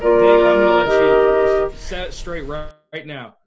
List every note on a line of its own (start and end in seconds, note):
0.00 0.84 A#3
0.00 0.86 F4
0.00 1.69 A#4
0.00 0.84 D5
0.84 1.68 D#3
0.84 1.71 G4
0.84 1.68 D#5